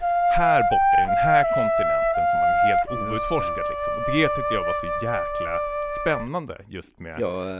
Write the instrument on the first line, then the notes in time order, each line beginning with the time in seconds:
flute
0.00 F5
0.70 G5
1.06 F5
1.42 E5
2.13 F5
2.86 D5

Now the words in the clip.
här borta i den här kontinenten som man är helt outforskat liksom? Och det tyckte jag var så jäkla spännande just med Ja,